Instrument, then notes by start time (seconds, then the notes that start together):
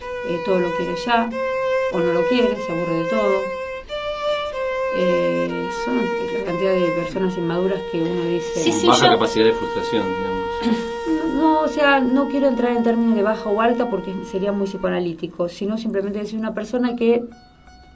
violin
0.00 B4
1.31 C5
1.92 B4
2.55 C5
3.89 D5
4.52 C5
5.48 A#4
6.46 C5
7.13 A#4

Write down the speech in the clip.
eh, todo lo quiere ya, o no lo quiere, se aburre de todo, eh, son la cantidad de personas inmaduras que uno dice baja capacidad de frustración digamos. No, o sea no quiero entrar en términos de baja o alta porque sería muy psicoanalítico sino simplemente decir una persona que